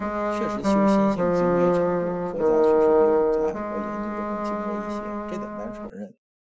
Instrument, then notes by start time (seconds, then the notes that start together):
bassoon
0.00 G#3
0.63 G3
1.16 F3
2.38 D#3
3.53 G#3